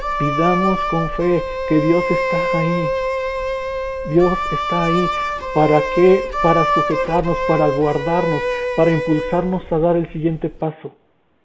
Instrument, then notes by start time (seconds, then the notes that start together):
viola
0.00 D5
1.20 C5
4.19 D5
5.40 C5
6.32 D5
6.91 C5
7.06 B4
7.24 C5
7.81 B4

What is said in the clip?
pidamos con fe que Dios está ahí. Dios está ahí. ¿Para qué? Para sujetarnos, para guardarnos, para impulsarnos a dar el siguiente paso,